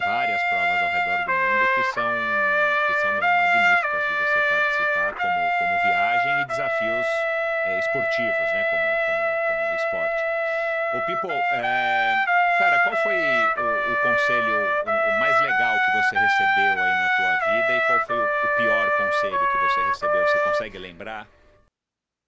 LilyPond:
\new Staff \with { instrumentName = "trumpet" } { \time 4/4 \tempo 4 = 93 f''2 c''4 d''4~ | d''4 f''4 d''2 | f''2 e''2~ | e''1~ |
e''4. f''8 g''4 f''4 | e''4 d''2 e''4 | fis''4 g''4 fis''4 e''4 | d''2 cis''4 d''4 | }